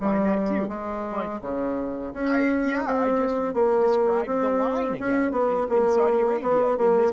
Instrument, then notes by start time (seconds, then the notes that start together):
bassoon
0.00 G3
0.68 G#3
1.41 C#3
2.13 C#4
2.85 C4
3.53 A#3
4.25 C4
4.99 C#4
5.31 B3
5.69 A#3
6.42 B3
6.77 A#3